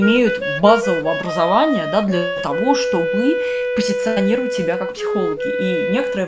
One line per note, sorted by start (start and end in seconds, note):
0.00 0.21 A#4
0.24 0.40 B4
0.40 0.61 C#5
0.63 0.82 A#4
0.82 1.03 B4
1.04 1.24 C#5
1.25 2.07 D#5
2.08 2.49 C#5
2.49 4.97 B4
4.97 5.36 G#4
5.36 6.19 B4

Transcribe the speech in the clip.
имеют базового образования да, для того, чтобы позиционировать себя как психологи. И некоторое